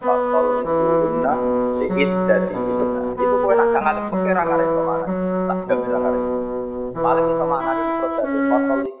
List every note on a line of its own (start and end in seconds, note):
0.01 0.63 B3
0.63 1.27 E3
1.27 1.88 B2
1.88 2.51 F#3
2.52 3.15 B2
3.16 3.47 B3
3.48 3.79 A#3
3.79 4.11 G#3
4.11 4.40 F#3
4.40 5.04 E3
5.06 5.66 F#3
5.66 6.92 B2
6.94 7.57 E3
7.59 8.22 E4
8.22 8.85 C#4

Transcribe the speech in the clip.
fatalliquhunna liiddatihinna. Itu kowe nak gak ngalim fikir ra ngare iso maknani. Tak jamin ra ngare iso. Paling iso maknani mufrad dadi fatalliqu